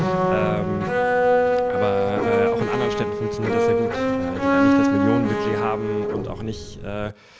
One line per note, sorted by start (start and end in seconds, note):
0.00 0.87 F#3
0.87 2.17 B3
2.21 2.59 A#3
2.59 3.46 G#3
3.48 3.91 A#3
3.93 4.36 C4
4.37 5.24 C#4
5.24 6.11 G#3